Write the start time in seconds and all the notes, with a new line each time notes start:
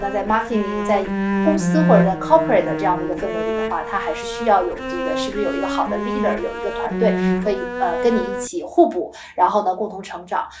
0.00 C4
0.29 A#3
0.51 G#3
1.07 G3
1.59 F3
2.11 D#3
3.20 A3
3.71 A#3
4.78 C4
5.34 C#4
5.86 G#3
6.38 A#3
6.90 F#3
7.42 B3